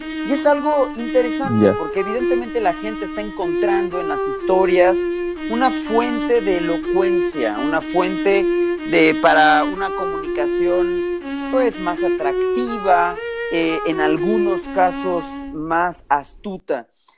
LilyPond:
\new Staff \with { instrumentName = "viola" } { \time 4/4 \tempo 4 = 123 dis'4 d'4 dis'4 gis'4 | g'8 f'8 dis'2 f'4 | g'4 f'2 dis'4 | d'4 dis'4 f'4 dis'8 d'8 |
dis'4 f'4 dis'4 d'4 | g'4 f'2 cis'4 | dis'8 f'8 fis'4 gis'4 ais'4 | gis'8 fis'8 f'4 cis'2 | }